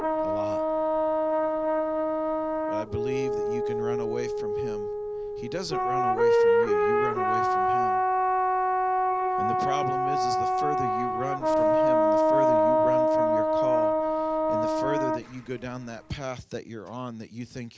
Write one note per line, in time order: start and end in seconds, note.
0.00 2.86 D#4
2.86 5.70 G#4
5.70 6.17 F#4
6.17 6.65 A#4
6.65 7.13 G#4
7.14 11.40 F#4
11.40 15.21 D#4